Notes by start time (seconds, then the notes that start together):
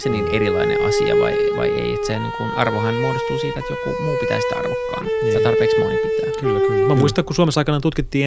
0.00 G#4
2.14 A#4
3.59 B4
5.03 A4
6.42 G4